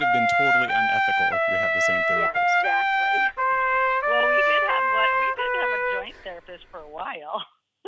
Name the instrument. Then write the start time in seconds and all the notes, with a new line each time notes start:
trumpet
0.00 F5
0.68 G5
1.31 E5
2.34 F5
2.64 G5
3.37 C5
4.01 D5
4.68 C5
5.37 B4